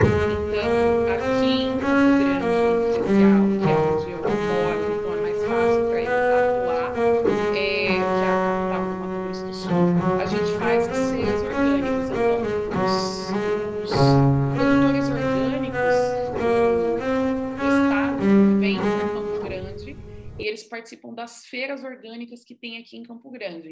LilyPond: \new Staff \with { instrumentName = "double bass" } { \time 4/4 \tempo 4 = 99 gis4 ais4 c'4 cis'4 | ais4 g4 dis4 gis4~ | gis4 ais4 b4. ais8 | gis4 fis2. |
f8 fis8 gis8 ais8 c'8 gis8 cis'8 c'8 | ais8 gis8 fis4 gis4 cis4 | cis'4 c'4 b4 ais4 | c'4 cis'4 g4 gis4 | }